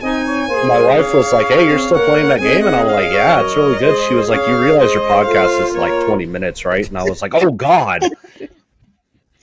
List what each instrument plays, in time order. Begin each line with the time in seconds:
0.00 tuba C4, clarinet D#4, saxophone D#5, violin G#5
0.25 saxophone C#5
0.47 tuba A#3, clarinet G#4, saxophone C5
0.72 tuba G#3
0.95 tuba C#4, saxophone C#5, violin F5
1.69 tuba C4
1.91 tuba A#3, clarinet A#4, violin F#5
2.37 tuba C4, clarinet G#4, saxophone D#5, violin G#5
2.60 violin F#5
2.86 tuba C#4, violin F5
3.10 saxophone C#5
3.33 tuba F#3, clarinet A#4, violin D#5
3.80 tuba G#3, clarinet G#4, saxophone C5
4.29 tuba C#4, saxophone C#5, violin F5
4.77 tuba G#3, saxophone C5, violin D#5
5.23 tuba A3, clarinet F4, violin F5
5.72 tuba A#3, saxophone A#4, violin C#5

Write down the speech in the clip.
my wife was like, "Hey, you're still playing that game?" And I'm like, "Yeah, it's really good." She was like, "You realize your podcast is like 20 minutes, right?" And I was like, "Oh god."